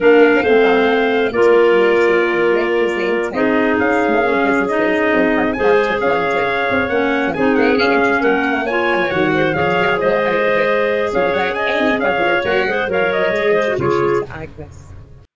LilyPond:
<<
  \new Staff \with { instrumentName = "trumpet" } { \time 4/4 \tempo 4 = 135 f''2. d''4~ | d''2.~ d''8 dis''8~ | dis''8 f''2 dis''4.~ | dis''8 gis''4 f''2 fis''8~ |
fis''8 gis''8 fis''8 f''4 fis''4 gis''8~ | gis''8 fis''4 f''4 dis''4.~ | dis''4 f''8 fis''8 gis''4 f''4 | fis''4 f''8 dis''4. cis''4 | }
  \new Staff \with { instrumentName = "clarinet" } { \time 4/4 ais'4 c''2 ais'4~ | ais'2.~ ais'8 gis'8~ | gis'1~ | gis'8 c''4 cis''2~ cis''8~ |
cis''8 gis'2 ais'4 cis''8~ | cis''4 c''8 cis''4 c''4.~ | c''4 cis''4 dis''4 cis''4~ | cis''8 c''8 cis''4. c''8 gis'4 | }
  \new Staff \with { instrumentName = "clarinet" } { \time 4/4 d'4 c'2 f'4~ | f'2.~ f'8 dis'8~ | dis'4. cis'4 dis'4.~ | dis'8 gis'2. cis'8~ |
cis'8 dis'4 cis'2 f'8~ | f'8 fis'4 gis'2~ gis'8~ | gis'1 | fis'8 gis'8 ais'4 gis'8. fis'16 f'4 | }
  \new Staff \with { instrumentName = "tuba" } { \time 4/4 ais4 a2 ais4~ | ais2.~ ais8 c'8~ | c'8 cis'2. c'8~ | c'8 gis4 cis'4. c'8 ais8~ |
ais8 c'4 cis'4 ais4.~ | ais8 dis4 f8 fis8 gis4.~ | gis4 cis'4. c'8 cis'8 f'8 | ais8 gis8 fis4 gis4 cis4 | }
>>